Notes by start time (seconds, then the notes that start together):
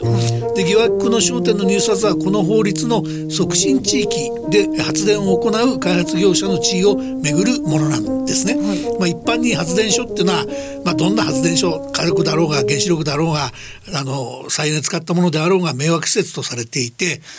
0.01 A#2
0.40 A#3
0.83 G3
1.19 F3
1.61 A#3
2.00 D#3
3.43 F3
3.60 G3
3.85 G#3
4.04 A#3
4.42 D#4
4.79 D#3
5.25 A#3
5.63 C4
5.82 D4
6.02 D#4
6.45 A#3
6.86 C4
7.24 D4
7.63 D#4
8.05 C4
8.45 D4
8.83 A#3
9.25 D#4
9.50 C#4
9.66 B3
9.89 A#3
10.08 G#3
10.47 C#4
10.87 D#4
11.30 C4
11.66 C#4
12.08 G3
12.51 G#3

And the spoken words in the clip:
はい、で疑惑の焦点の入札はこの法律の促進地域で発電を行う開発業者の地位をめぐるものなんですね。はい、まあ一般に発電所っていうのはまあどんな発電所火力だろうが原子力だろうがあの再エネ使ったものであろうが迷惑施設とされていて